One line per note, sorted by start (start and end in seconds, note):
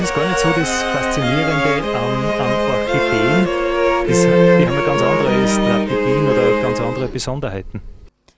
0.00 0.59 A#3
0.00 0.60 A#4
0.00 0.62 C#5
0.00 1.20 F#5
0.59 1.19 C4
0.59 2.85 G#4
0.59 1.49 D#5
1.20 1.82 C#4
1.20 1.80 F5
1.49 1.79 C#5
1.80 2.87 G#3
1.80 3.74 C5
1.80 2.86 D#5
2.86 3.44 A3
2.86 5.26 F4
2.86 3.45 F5
3.44 4.04 A#3
3.44 4.05 C#5
3.74 4.04 A#4
4.04 4.67 F3
4.04 4.64 A4
4.04 4.67 C5
4.67 4.94 A#3
4.67 5.88 A#4
4.67 5.26 C#5
4.94 5.24 G#3
5.26 5.86 G3
5.26 7.06 D#4
5.26 5.86 D#5
5.86 7.05 G#3
5.86 7.08 G#4
5.86 7.06 C5